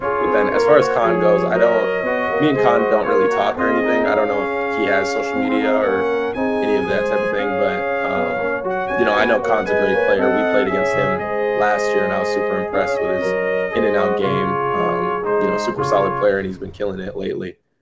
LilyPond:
<<
  \new Staff \with { instrumentName = "trumpet" } { \time 4/4 \tempo 4 = 118 cis''2. dis''4~ | dis''2 cis''4 dis''4 | f''2.~ f''8 fis''8~ | fis''8 gis''2 f''4.~ |
f''4 fis''8 gis''4 fis''8 gis''4 | fis''4 e''4 dis''2~ | dis''4 f''8 dis''2~ dis''8 | cis''2 c''4 cis''4 | }
  \new Staff \with { instrumentName = "horn" } { \time 4/4 gis'4 ais'8 c''8 cis''2~ | cis''4 c''4 ais'4 gis'4~ | gis'2.~ gis'8 ais'8~ | ais'8 gis'4 c''4 cis''4.~ |
cis''2 b'8 cis''8 dis''8 cis''8 | dis''4 cis''4 c''2~ | c''4 cis''2 c''4 | gis'1 | }
  \new Staff \with { instrumentName = "trombone" } { \time 4/4 f'4. fis'8 gis'4 ais'4 | fis'4 gis'8 fis'8 f'8 fis'8 f'8 dis'8~ | dis'8 cis'2~ cis'16 c'16 dis'8 cis'8~ | cis'8 dis'4 gis'2~ gis'8~ |
gis'8 cis'8 fis'2 b'4 | a'4 gis'2.~ | gis'2 ais'4 gis'8 fis'8 | f'2 dis'4 f'4 | }
  \new Staff \with { instrumentName = "tuba" } { \time 4/4 cis'8 c'8 ais4 f4 fis4 | b8 ais8 gis4 ais4 c'4 | cis'2~ cis'8 c'4 ais8~ | ais8 c'4 gis4 cis'4. |
b8 ais8 fis8 cis'8 b8 ais8 gis8 ais8 | c'4 cis'8 cis8 gis2~ | gis4 cis'4 fis4 gis4 | cis4 f8 fis8 gis4 cis4 | }
>>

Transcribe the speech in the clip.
but then as far as Kon goes, I don't. Me and Kon don't really talk or anything. I don't know if he has social media or any of that type of thing. But um, you know, I know Kon's a great player. We played against him last year, and I was super impressed with his in and out game. Um, you know, super solid player, and he's been killing it lately.